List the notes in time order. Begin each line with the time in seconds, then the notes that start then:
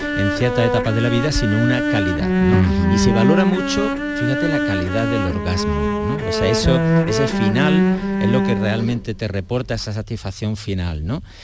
0.00 D4
0.40 B3
0.86 C#4
1.31 D4
2.19 F#3
2.65 G3
3.55 C#4
3.97 D4
4.87 C#4
5.30 G#3
6.20 A3
6.63 E3
7.07 A3
7.31 G3
7.53 F#3
7.98 G3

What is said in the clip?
en ciertas etapas de la vida, sino una calidad, ¿no? Y se valora mucho fíjate la calidad del orgasmo, ¿no? O sea, eso, ese final es lo que realmente te reporta esa satisfacción final, ¿no?